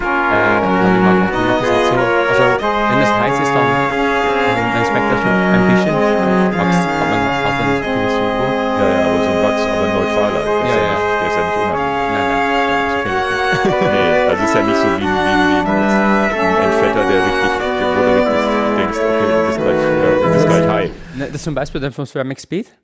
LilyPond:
<<
  \new Staff \with { instrumentName = "violin" } { \time 4/4 \tempo 4 = 92 ais'2 dis''4 cis''4 | dis''4 f''2. | dis''2 f''2 | dis''1~ |
dis''2 f''2 | fis''4 d''4 e''4 fis''4 | e''2 fis''4 d''4~ | d''4 cis''4 b'2 | }
  \new Staff \with { instrumentName = "trumpet" } { \time 4/4 f'4 fis'4. gis'8 ais'4 | c''4 cis''4 gis'4 ais'4~ | ais'4 gis'2.~ | gis'1 |
c''2 cis''2~ | cis''4 b'4 a'8 g'8 fis'4 | b'4 a'8 g'8 fis'2 | e'2 fis'4 e'4 | }
  \new Staff \with { instrumentName = "saxophone" } { \time 4/4 cis'2 dis'8 f'4 fis'8 | gis'2 cis'2~ | cis'4 c'4 cis'2 | c'1 |
gis'1 | fis'2 e'4 d'4~ | d'4 cis'2 b4~ | b4 a2 gis4 | }
  \new Staff \with { instrumentName = "cello" } { \time 4/4 ais8 gis8 fis4 b4 ais4 | gis4 cis4 cis'8 c'8 ais8 gis8 | fis4 gis8 fis8 f8 dis8 cis4 | gis1~ |
gis2 cis'2 | ais4 b4 cis'4 d'4 | g4 a4 ais4 b4 | gis4 a4 dis4 e4 | }
>>